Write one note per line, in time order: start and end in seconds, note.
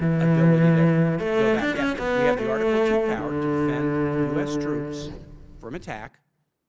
0.00 1.19 E3
1.19 1.59 A3
1.60 1.76 D4
1.76 1.96 C#4
1.98 2.38 B3
2.38 3.18 A3
3.18 5.08 D3